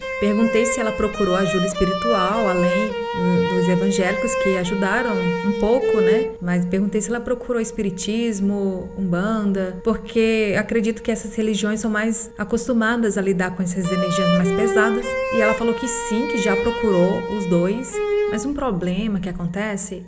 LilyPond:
\new Staff \with { instrumentName = "violin" } { \time 4/4 \tempo 4 = 104 c''2 dis''4 d''4 | c''4 ais'2 c''4 | ais'2 a'4 ais'4~ | ais'1~ |
ais'1~ | ais'1 | d''4 g'4 c''4 ais'4~ | ais'2. gis'4 | }